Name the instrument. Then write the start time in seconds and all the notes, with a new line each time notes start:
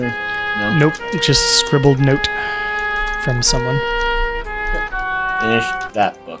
oboe
0.01 G#4
0.99 A#4
1.98 G#4
3.46 A#4
4.44 G#4
4.90 F#4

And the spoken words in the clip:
Or no? nope, just scribbled note from someone. Finish that book.